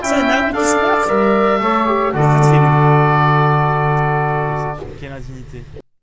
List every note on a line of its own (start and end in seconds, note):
0.00 0.52 C#4
0.00 0.53 E4
0.00 0.54 E5
0.00 0.53 G5
0.52 1.05 D4
0.52 1.07 A4
0.52 1.60 D5
0.52 1.06 F5
1.07 1.60 G3
1.07 1.60 A#4
1.07 2.13 E5
1.60 2.13 A3
1.60 1.86 A4
1.60 2.13 C#5
1.86 2.13 G4
2.13 4.79 D3
2.13 4.78 F#4
2.13 4.79 A4
2.13 4.80 D5